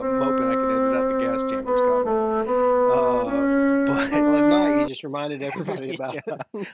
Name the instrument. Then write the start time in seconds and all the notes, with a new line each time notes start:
bassoon
0.00 C4
1.65 B3
2.04 A3
2.45 B3
3.25 C#4
4.10 D4